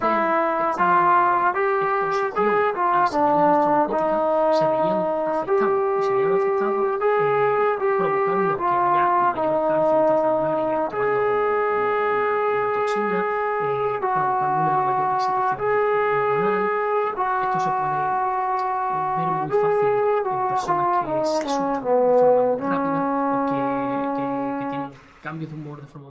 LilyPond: \new Staff \with { instrumentName = "trombone" } { \time 4/4 \tempo 4 = 77 e'4 f'4 g'4 gis'8 f'8 | d'4 dis'2 g'4~ | g'4 gis'4 g'4 f'4 | dis'2 gis'2~ |
gis'2 fis'2 | gis'2 fis'2~ | fis'4 gis'4 fis'8 f'8 dis'8 cis'8 | b4 cis'2. | }